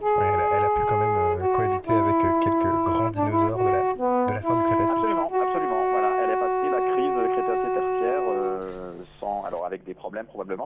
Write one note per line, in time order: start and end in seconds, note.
0.00 1.37 G#4
1.37 1.79 F#4
1.83 3.11 E4
3.12 3.29 D4
3.29 3.51 E4
3.52 3.95 F#4
3.95 4.38 B3
4.40 5.26 E4
5.28 8.60 F#4